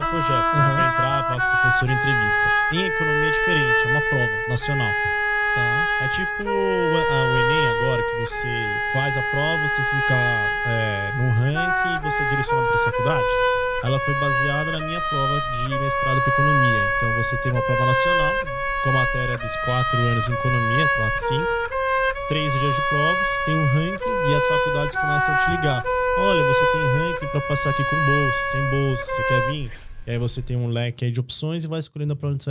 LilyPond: \new Staff \with { instrumentName = "oboe" } { \time 4/4 \tempo 4 = 65 e'4. fis'8 gis'4 a'4~ | a'4 gis'2 ais'4~ | ais'4 gis'2.~ | gis'8 fis'8 gis'8 ais'8 b'4 cis''4 |
dis''4 cis''2 c''4 | cis''4 dis''4 cis''4 ais'8 c''8 | cis''2 b'4 fis'4 | b'4. cis''2 c''8 | }